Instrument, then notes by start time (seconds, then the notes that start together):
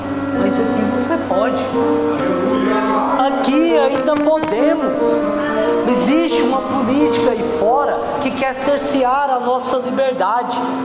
bassoon
0.00 C#4
1.29 C4
1.72 A#3
2.16 C4
2.59 G#3
3.05 C#4
3.50 C4
3.68 A#3
3.93 C4
4.10 D4
4.35 D#4
4.56 D4
4.80 C4
4.97 A#3
5.22 G#3
5.46 A3
5.63 A#3
5.87 B3
6.07 C4
6.28 A#3
6.52 G#3
6.97 A#3
7.36 D#3